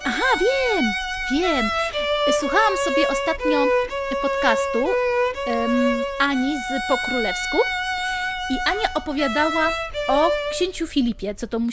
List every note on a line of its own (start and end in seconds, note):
0.00 1.42 F#5
1.42 1.91 E5
1.92 2.41 D5
2.41 3.38 C#5
3.39 3.87 B4
3.89 4.85 C#5
4.85 5.33 B4
5.34 6.30 C#5
6.30 9.17 F#5
9.17 9.90 E5
9.93 10.66 D5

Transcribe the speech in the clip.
Aha, wiem! Wiem. Słuchałam sobie ostatnio podcastu Ani z Po Królewsku i Ania opowiadała o księciu Filipie, co to mu